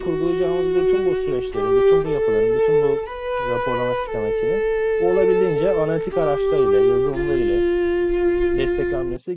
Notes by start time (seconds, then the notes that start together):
0.00 F#4
1.53 G4
2.04 A4
3.06 B4
4.06 A4
6.11 G4
7.14 F4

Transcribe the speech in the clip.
kurgulayacağımız bütün bu süreçlerin, bütün bu yapıların, bütün bu raporlama sistematiğinin olabildiğince analitik araçlar ile, yazılımlar ile desteklenmesi